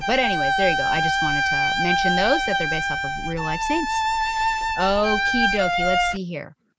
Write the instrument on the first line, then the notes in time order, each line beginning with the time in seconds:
violin
0.00 G5
3.37 A5
5.03 G5
5.59 F5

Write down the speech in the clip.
But, anyways, there you go. I just wanted to mention those that they're based off of real life saints. Okie dokie. Let's see here.